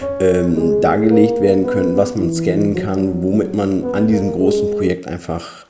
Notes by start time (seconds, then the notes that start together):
0.00 C#4
0.55 G#3
1.09 A#3
1.63 B3
2.16 E3
2.73 F#3
3.82 B3
4.12 A#3
4.37 G#3